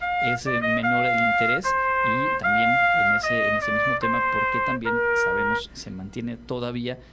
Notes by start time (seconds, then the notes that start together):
0.00 F5
0.45 D5
0.61 D#5
0.82 F5
1.63 C5
2.42 F5
3.22 D#5
3.61 D5
4.01 C5
4.85 A#4